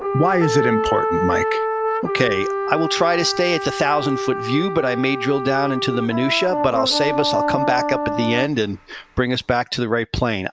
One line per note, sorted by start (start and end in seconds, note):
0.00 0.40 G4
0.40 2.02 A4
2.04 6.10 G4
6.10 6.49 E4
6.49 6.69 D4
6.70 6.89 C4
6.89 8.51 D4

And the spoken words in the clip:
Why is it important, Mike? Okay, I will try to stay at the thousand foot view, but I may drill down into the minutia. But I'll save us. I'll come back up at the end and bring us back to the right plane.